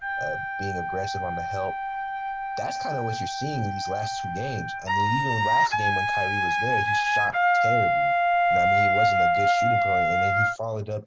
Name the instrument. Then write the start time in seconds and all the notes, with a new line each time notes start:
trumpet
0.00 G5
4.86 A#5
5.70 G#5
7.33 F5